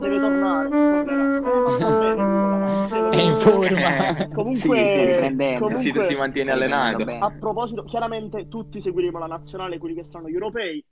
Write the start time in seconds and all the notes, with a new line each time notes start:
0.00 C#4
0.70 D4
1.05 C#4
1.42 B3
1.80 A3
2.16 G3
2.89 A3
3.60 D3